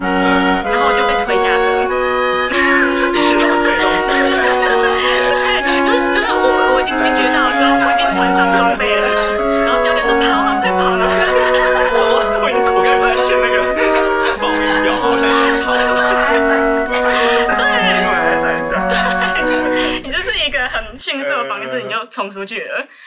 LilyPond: <<
  \new Staff \with { instrumentName = "flute" } { \time 4/4 \tempo 4 = 96 fis''4 f''4 fis''4 gis''4~ | gis''4 ais''4 fis''2 | gis''2 fis''2 | f''4 fis''8 f''8 dis''4 e''4 |
fis''4. e''8 dis''4 e''4 | fis''4 dis''4. cis''8 b'4 | cis''4 dis''4 e''4 dis''4~ | dis''4 cis''2 b'4 | }
  \new Staff \with { instrumentName = "oboe" } { \time 4/4 ais'4 b'4 cis''4 dis''4 | cis''8 b'8 ais'2 dis''4~ | dis''4 cis''8 b'8 ais'4 gis'4~ | gis'4 ais'4 c''4 cis''4~ |
cis''4 b'8 ais'8 b'2 | cis''4 b'4 ais'4 gis'4 | fis'1 | gis'2 fis'2 | }
  \new Staff \with { instrumentName = "clarinet" } { \time 4/4 cis'4 gis'4 fis'2 | f'2 fis'2~ | fis'4 f'4 fis'4 dis'4 | cis'2 gis'2 |
cis'4 fis'2 gis'4 | fis'2 g'4 dis'4 | cis'4 b4 cis'4 b4~ | b2 ais4 dis'4 | }
  \new Staff \with { instrumentName = "bassoon" } { \time 4/4 fis4 gis4 ais4 b4 | cis'4 d'4 dis'8 cis'8 b8 ais8 | b4 cis'4 dis'4 c'4 | cis'4 fis4 gis4 cis'8 b8 |
ais8 gis8 fis4 b4 ais8 gis8 | ais4 b4 dis'4 gis4 | ais4 b4 ais4 b8 ais8 | gis8 fis8 e4 fis4 b,4 | }
>>